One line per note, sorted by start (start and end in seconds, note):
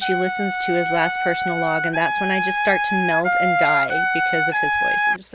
0.00 1.93 F#5
1.93 3.22 G#5
3.24 3.88 F5
3.88 4.51 F#5
4.51 5.16 G#5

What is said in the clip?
she listens to his last personal log, and that's when I just start to melt and die because of his voice. I'm just